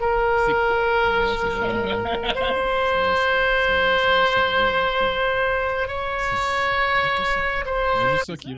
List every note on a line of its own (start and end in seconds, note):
0.00 2.35 A#4
2.35 5.88 C5
5.88 7.64 C#5
7.65 8.24 C5